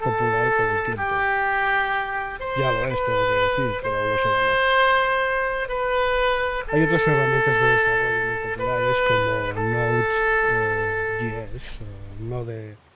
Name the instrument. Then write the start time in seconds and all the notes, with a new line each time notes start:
oboe
0.00 A4
0.97 G4
2.39 C5
2.89 B4
3.82 C5
5.68 B4
6.67 A4
8.58 B4
9.55 A4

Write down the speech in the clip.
popular con el tiempo. Ya lo es, tengo que decir, pero aún lo será más. Hay otras herramientas de desarrollo muy populares como Node.js, eh, Node